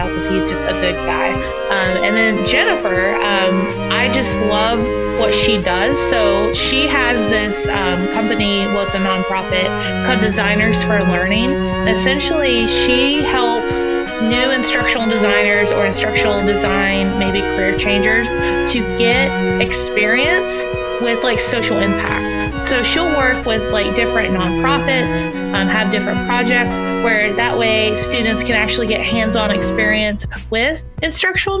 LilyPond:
<<
  \new Staff \with { instrumentName = "violin" } { \time 4/4 \tempo 4 = 64 dis''2 f''8 dis''8 cis''4 | dis''8 cis''8 c''4 cis''4 dis''4 | f''2 fis''4 gis''4 | ais''4 gis''4 fis''2 |
f''8 dis''8 f''4 fis''4 gis''4 | fis''4 dis''2 e''8 gis''8 | fis''4 dis''4 gis''4 fis''4~ | fis''8 e''8 dis''2 cis''4 | }
  \new Staff \with { instrumentName = "violin" } { \time 4/4 ais'4 c''2 ais'4~ | ais'4 gis'4 ais'4 gis'4~ | gis'4 cis''4 dis''4 cis''4~ | cis''4. b'8 ais'4 dis''8 cis''8 |
b'8 ais'8 gis'4 ais'4 b'4 | ais'4 b'2. | cis''4 b'2. | ais'4 fis'2~ fis'8 e'8 | }
  \new Staff \with { instrumentName = "viola" } { \time 4/4 g'2 f'2 | dis'2 f'4 dis'4 | cis'8 dis'8 ais'2 gis'4 | fis'4 f'4 fis'8 f'8 dis'4 |
gis'4 cis'4. fis'4 f'8 | fis'2. e'8 dis'8 | cis'4 fis'4 e'8 dis'8 cis'8 b8 | cis'4 b2 ais4 | }
  \new Staff \with { instrumentName = "cello" } { \time 4/4 dis'8 d'8 c'8 ais8 a4 ais8 gis8 | g4 gis4 ais4 c'4 | cis'4 ais4 gis8 fis8 f4 | fis4 cis'4 dis'8 cis'8 b8 ais8 |
gis8 ais8 b8 cis'8 ais8 dis'8 b8 cis'8 | fis4 b4 ais4 gis4 | ais4 b4 e4 fis4~ | fis4 b,2 fis4 | }
>>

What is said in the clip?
out because he's just a good guy. Um, and then Jennifer, um, I just love what she does. So she has this um, company, well, it's a nonprofit called Designers for Learning. Essentially, she helps new instructional designers or instructional design, maybe career changers, to get experience with like social impact. So she'll work with like different nonprofits, um, have different projects where that way students can actually get hands on experience with instructional